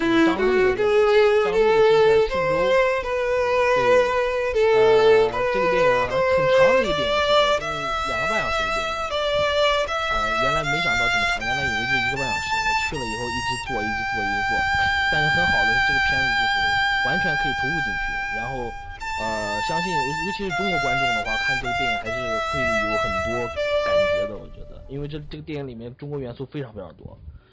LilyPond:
\new Staff \with { instrumentName = "violin" } { \time 4/4 \tempo 4 = 79 e'8 fis'8 gis'4 a'4 c''4 | b'2 a'4 b'4 | c''4 d''4 e''2 | d''4 e''4 f''4 g''4 |
a''4 ais''4 g''2~ | g''1~ | g''4 a''2 f''4 | g''8 f''8 e''2 d''4 | }